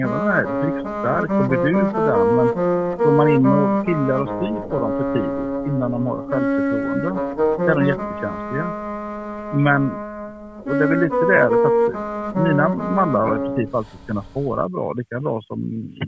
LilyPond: \new Staff \with { instrumentName = "bassoon" } { \time 4/4 \tempo 4 = 141 gis4 cis4 gis4 g8 f8 | g8 a8 ais4 f4 ais4 | g4 gis4 gis,4 cis4~ | cis2~ cis8. cis'4~ cis'16~ |
cis'8. cis8 dis8 f8 fis8 gis4~ gis16~ | gis1~ | gis4 cis'4 b4 ais4 | gis4 fis4 gis4 cis4 | }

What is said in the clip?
Även den är driftstark och burdus och den. Men går man in och pillar och styr på dem för tidigt innan de har självförtroende. Då är de jättekänsliga. Men, och det är väl lite där så att mina mallar har i princip alltid kunnat spåra bra, lika bra som